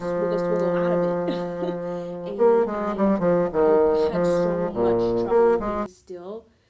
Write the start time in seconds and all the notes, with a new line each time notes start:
0.00 F3
2.37 A#3
2.65 G#3
2.97 G3
3.19 F3
3.52 D#3
4.11 F3
4.73 A#2
5.28 A#3
5.59 G#3